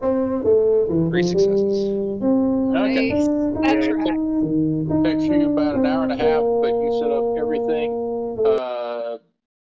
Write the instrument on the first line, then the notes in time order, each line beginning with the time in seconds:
tuba
0.01 C4
0.44 A3
0.88 E3
1.13 F3
1.33 G3
2.20 C4
3.09 D4
3.55 D#4
4.42 D#3
4.89 D#4
5.28 D4
5.74 C4
6.19 A#3
8.36 A3